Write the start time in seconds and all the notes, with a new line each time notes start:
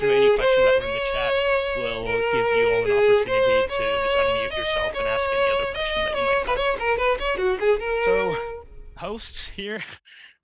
0.00 G#4
0.39 C5
0.79 C#5
2.05 A#4
2.85 G#4
3.26 C5
3.69 C#5
4.50 D#5
4.94 C#5
5.74 D#5
6.14 C#5
6.47 B4
6.56 C#5
6.79 A#4
6.97 B4
7.19 C#5
7.37 F#4
7.59 G#4
7.79 A#4